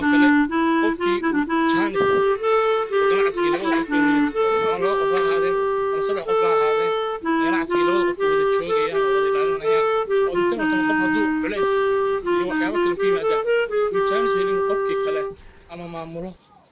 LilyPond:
\new Staff \with { instrumentName = "clarinet" } { \time 4/4 \tempo 4 = 125 d'4 e'4 f'8 e'16 d'16 e'4 | g'4 a'4 g'4 f'8 e'8 | d'4 a'4 g'2~ | g'4 a'2 e'4 |
f'4 g'4 a'8 g'4. | a'4 g'8 f'8 dis'2 | g'4. f'8 dis'8 f'8 g'8 a'8 | ais'8 gis'8 g'2. | }